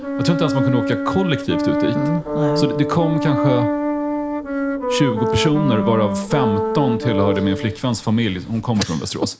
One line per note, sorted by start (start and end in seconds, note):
0.00 1.46 C#4
1.47 2.21 D4
2.24 2.96 D3
2.96 4.43 D4
4.43 4.79 C#4
4.79 5.14 B3
5.14 5.51 A3
5.52 6.25 G3
6.28 6.98 A3
6.98 7.72 D3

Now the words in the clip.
Jag tror inte ens man kunde åka kollektivt ut dit. nej. Så det, det kom kanske 20 personer, varav 15 tillhörde min flickväns familj. Hon kommer från Västerås.